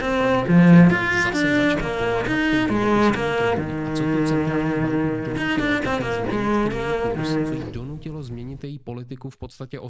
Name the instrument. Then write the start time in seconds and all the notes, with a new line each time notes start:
cello
0.00 C4
0.47 F3
0.90 F4
1.32 D4
1.80 A#3
2.26 D#4
2.69 G#3
3.14 A#3
3.57 D#3
5.37 D#4
5.59 D4
5.85 C4
6.01 A#3
6.31 G#3
6.71 A#3
7.15 D#3